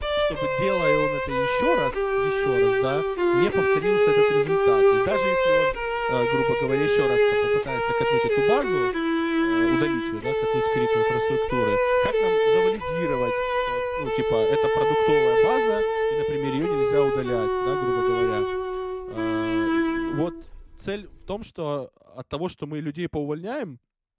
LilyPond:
\new Staff \with { instrumentName = "violin" } { \time 4/4 \tempo 4 = 94 d''8 c''4. b'4 g'4~ | g'4 f'8 g'8 gis'4 g'4 | c''4 ais'4. gis'4. | ais'4 gis'8 fis'8 e'2 |
a'2 b'4 a'4 | b'2 a'2~ | a'2 gis'4 fis'4~ | fis'2 e'2 | }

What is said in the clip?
чтобы, делая он это еще раз, еще раз, да, не повторился этот результат. То есть даже если он, э, грубо говоря, еще раз там попытается катнуть эту базу, э, удалить ее, да, катнуть скрипт инфраструктуры, как нам завалидировать, что, ну, типа, это продуктовая база, и, например, ее нельзя удалять, да, грубо говоря. Э, вот цель в том, что от того, что мы людей поувольняем,